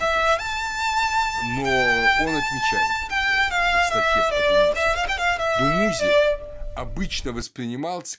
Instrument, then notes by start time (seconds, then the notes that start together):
violin
0.00 E5
0.38 A5
1.64 G5
2.26 A5
3.09 G5
3.50 F5
3.90 E5
4.31 D5
4.75 E5
4.95 F5
5.08 G5
5.17 F5
5.38 E5
5.99 D5